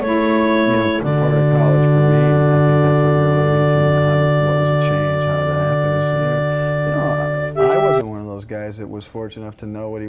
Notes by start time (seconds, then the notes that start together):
0.00 A3 E4 A4 C#5
1.02 D3 F#4 D5
7.52 G4 E5